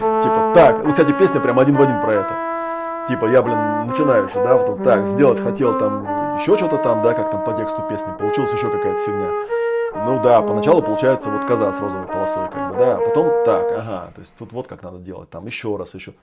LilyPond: \new Staff \with { instrumentName = "trombone" } { \time 4/4 \tempo 4 = 139 a2 cis'2 | d'4 e'2. | d'4 c'4 b4 g4~ | g4 c'4 d'4 dis'4~ |
dis'2. gis'4~ | gis'2 ais'4 dis'4 | gis4 dis'4 cis'2 | dis'4 cis'8 b8 ais2 | }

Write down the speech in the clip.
типа, так, вот, кстати, песня прям один в один про это, типа, я, блин, начинающий, да, потом, так, сделать хотел там еще что-то там, да, как там по тексту песни, получилась еще какая-то фигня, ну да, поначалу получается вот коза с розовой полосой, как бы, да, а потом так, ага, то есть тут вот как надо делать, там еще раз, еще.